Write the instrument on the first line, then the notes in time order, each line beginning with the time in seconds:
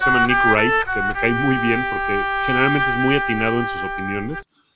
oboe
0.00 F#4
0.28 G4
0.56 A4
0.86 F#4
1.14 G4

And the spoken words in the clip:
se llama Nick Wright, que me cae muy bien porque generalmente es muy atinado en sus opiniones.